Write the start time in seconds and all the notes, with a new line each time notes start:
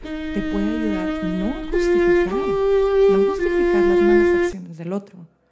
0.04 D#4
1.71 F4
2.29 G4
3.38 F4